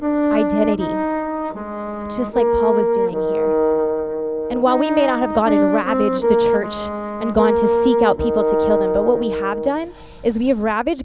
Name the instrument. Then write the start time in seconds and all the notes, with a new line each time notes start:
bassoon
0.00 D4
0.77 D#4
1.54 G#3
2.32 A#3
3.10 D#3
4.65 D#4
5.44 D4
5.84 C4
6.21 A#3
6.60 G#3
7.36 A#3
8.17 D#3